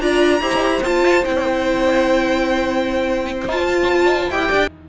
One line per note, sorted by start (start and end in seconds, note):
0.00 0.40 D4
0.00 0.41 F4
0.00 0.41 D5
0.00 0.82 A#5
0.40 0.81 E4
0.40 0.82 G4
0.40 4.48 C5
0.83 1.24 F4
0.83 1.23 F4
0.83 1.24 A5
1.23 3.49 C4
1.23 3.48 E4
1.23 3.49 G5
3.49 4.29 F4
3.49 4.31 F4
3.49 4.30 A5
4.29 4.50 E4
4.29 4.67 G4
4.29 4.67 G5
4.48 4.67 D4
4.48 4.67 D5